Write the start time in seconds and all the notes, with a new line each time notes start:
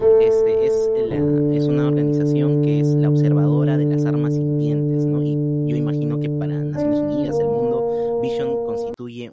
0.00 A3
1.10 D3
6.74 D4
7.28 A#3